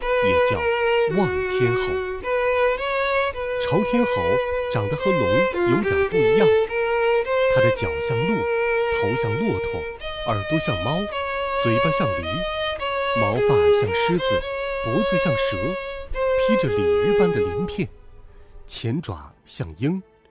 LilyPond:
\new Staff \with { instrumentName = "violin" } { \time 4/4 \tempo 4 = 108 b'4 ais'4 fis'2 | b'4 cis''4 b'2~ | b'4 c''4 f'8 g'8 a'4 | ais'4 c''4 ais'2~ |
ais'2 dis''2 | cis''2 dis''4 cis''4 | gis'4 ais'8 c''8 cis''2~ | cis''4 c''4 gis'2 | }